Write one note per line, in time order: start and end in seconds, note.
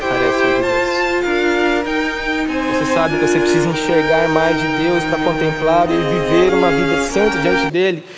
0.00 0.62 E4
0.00 0.60 G4
0.00 1.23 C5
0.00 0.62 G5
0.60 1.84 F4
0.60 1.23 F4
0.60 1.20 A5
1.20 1.84 D4
1.20 2.47 A#4
1.20 1.82 F5
1.84 2.46 D#4
1.84 3.08 D#4
1.84 2.47 G5
2.47 3.08 C4
2.47 3.09 C5
2.47 3.71 G#5
3.08 3.70 D4
3.08 3.68 F4
3.08 5.87 A#4
3.68 6.46 D#4
3.68 4.79 D#4
3.68 5.87 G5
4.79 5.86 D#3
5.86 6.48 C4
5.86 7.10 G#4
5.86 6.47 D#5
6.47 7.09 C#4
6.47 7.70 C#4
6.47 7.09 F5
7.09 7.70 A#3
7.09 7.70 A#4
7.09 7.70 G5